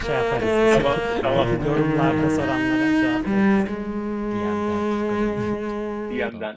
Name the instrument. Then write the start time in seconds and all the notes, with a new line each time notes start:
cello
0.01 A#3
0.40 A3
0.81 A#3
1.21 A#2
1.59 D#3
2.40 D#4
3.25 G3
3.67 G#3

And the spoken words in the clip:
şey yaparız biz. Tamam, tamam. Yorumlarda DM'den. soranlara cevap veririz. DM'den Furkan'a yürü. DM'den.